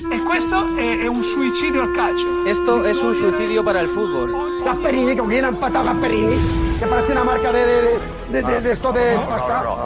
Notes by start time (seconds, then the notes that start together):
0.00 E4
1.14 F4
5.66 E4
6.79 A4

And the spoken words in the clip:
E questo è, è un suicidio al calcio. Esto es un suicidio para el fútbol. Gasperini, ¿con quién ha empatado Gasperini? Que parece una marca de, de, de, de- de- de esto de pasta.